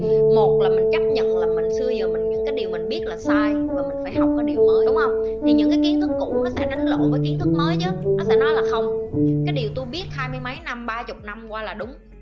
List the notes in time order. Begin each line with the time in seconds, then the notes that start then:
0.00 A3
3.25 D4
3.67 C#4
4.14 D4
4.54 A3
5.41 D4
6.07 C#4
6.31 B3
6.56 C#4
6.74 D4
6.95 D3
7.40 E3
7.82 F#3
8.03 G3
8.25 A3
9.13 D3